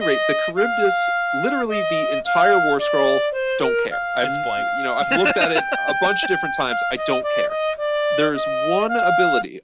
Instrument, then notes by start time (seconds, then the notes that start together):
clarinet
0.00 D#5
0.55 F5
1.68 D#5
2.24 F5
2.78 D5
3.32 C5
3.60 A#4
3.89 F5
5.55 G5
6.67 F5
6.95 D#5
7.22 D5
7.48 D#5
7.77 D5
8.33 D#5
8.87 F5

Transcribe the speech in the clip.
rate, the Charybdis, literally the entire War Scroll, don't care. I've, It's blank. You know, I've looked at it a bunch of different times. I don't care. There's one ability